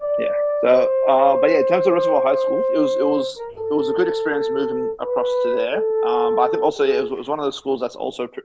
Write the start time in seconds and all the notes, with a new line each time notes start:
0.00 D5
0.70 C5
3.36 A#4
3.56 A4
5.01 B4
5.70 A4
6.76 G#4